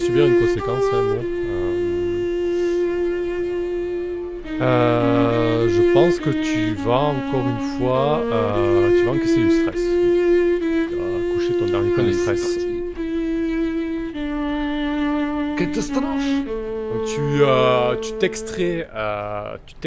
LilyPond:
\new Staff \with { instrumentName = "viola" } { \time 4/4 \tempo 4 = 102 f'4 g'4 f'2~ | f'2.~ f'8 dis'8~ | dis'8 cis'8 dis'8 f'4 dis'4 cis'8~ | cis'4. ais4 f'4 e'8~ |
e'8 f'4. e'8 f'4.~ | f'2 e'2 | d'2. cis'4 | a1 | }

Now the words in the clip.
subir une conséquence, hein, bon. Euh... euh, je pense que tu vas encore une fois, euh, tu vas encaisser du stress. Bon, tu vas coucher ton dernier point Allez, de stress. Catastrophe Donc tu, euh, tu t'extrais, euh,